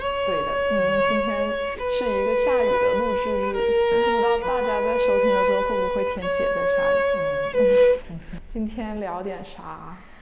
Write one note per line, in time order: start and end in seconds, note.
0.00 1.76 C#5
1.79 3.53 B4
3.53 4.41 A#4
4.41 6.17 B4
6.22 7.53 C#5
7.53 7.97 B4